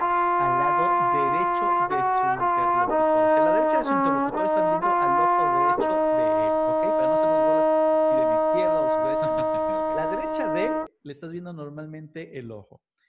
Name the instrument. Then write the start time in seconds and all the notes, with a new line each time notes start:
trombone
0.00 F4
1.90 F#4
2.39 F4
2.89 D#4
3.84 C#4
4.34 D#4
4.81 F4
5.79 D#4